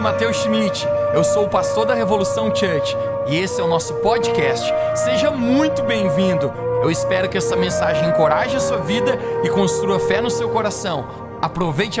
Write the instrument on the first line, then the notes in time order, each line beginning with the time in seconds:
horn
0.00 C#5
0.77 D5
1.51 C#5
3.45 B4
3.85 A#4
4.59 D#5
5.38 C#5
6.55 B4
6.91 C#5
7.30 A#4
7.68 D#5
8.45 C#5
8.84 B4
9.19 A#4